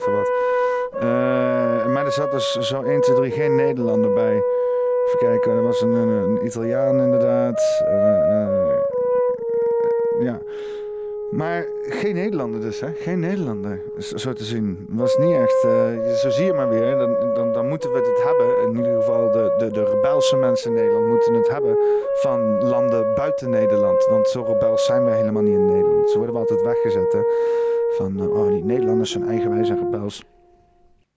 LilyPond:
\new Staff \with { instrumentName = "horn" } { \time 4/4 \tempo 4 = 64 b'4 cis''2 b'8 ais'8 | b'2. cis''4 | dis''4 cis''8 b'8 ais'4 gis'4~ | gis'1 |
c''4 cis''2 b'4 | cis''4 c''4 ais'4 gis'8 cis''8~ | cis''4 c''4 cis''4 gis'4 | ais'2 gis'8 fis'8 f'4 | }